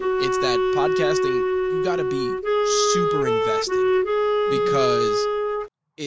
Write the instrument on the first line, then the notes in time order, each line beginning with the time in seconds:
clarinet
0.00 F#4
2.43 G#4
3.23 A4
3.66 F#4
4.04 G#4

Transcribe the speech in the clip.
It's that podcasting you got to be super invested mm-hmm. because mm-hmm.